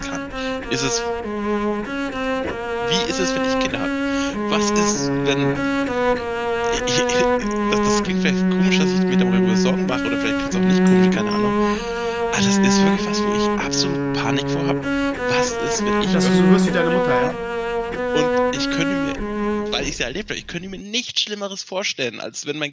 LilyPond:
\new Staff \with { instrumentName = "cello" } { \time 4/4 \tempo 4 = 97 cis'8 c'8 ais4 gis4 cis'8 c'8 | ais4 c'4 cis'4 gis4 | cis4 cis'8 b8 ais4 b4 | gis4 fis2. |
cis'4 fis4 gis4 ais4 | g4 gis4 cis2 | cis'8 b8 ais8 gis8 fis4 b4 | ais4 b4 cis'4 gis4 | }